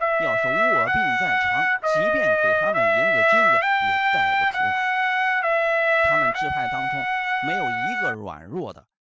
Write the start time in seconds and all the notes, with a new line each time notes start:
0.00 E5
0.86 F#5
1.82 D#5
2.73 E5
3.62 G5
4.53 F#5
5.42 E5
6.34 F#5